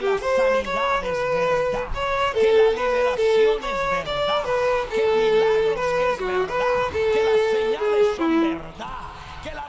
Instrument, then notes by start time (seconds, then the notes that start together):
violin
0.00 G4
0.21 C5
0.65 C#5
1.03 B4
1.94 C#5
2.34 A4
2.76 B4
3.16 A4
3.61 C#5
4.05 D5
4.44 B4
4.90 A4
5.76 B4
6.19 F#4
6.48 B4
6.93 A4
7.78 G#4
8.18 E4